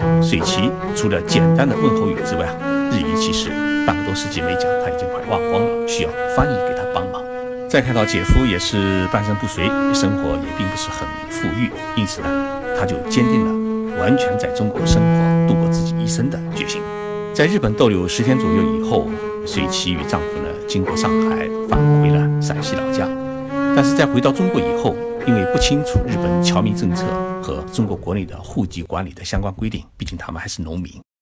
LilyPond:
\new Staff \with { instrumentName = "double bass" } { \time 4/4 \tempo 4 = 69 e8 fis8 gis8 e8 a8 b8 cis'8 a8 | d'4 b4 ais4 b4~ | b4 e'4 dis'4 cis'4 | dis'4 e'8 dis'8 cis'8 b8 a4 |
b4 e2 gis4~ | gis4 a4 gis8 fis8 gis4 | a4 d4 c'4 cis'4 | ais4 b4 f4 fis4 | }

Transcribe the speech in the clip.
水崎除了简单的问候语之外啊，日语其实半个多世纪没讲，他已经快忘光了，需要翻译给他帮忙。再看到姐夫也是半身不遂，生活也并不是很富裕，因此呢，他就坚定了完全在中国生活度过自己一生的决心。在日本逗留十天左右以后，水崎与丈夫呢，经过上海返回了陕西老家。但是在回到中国以后，因为不清楚日本侨民政策和中国国内的户籍管理的相关规定，毕竟他们还是农民，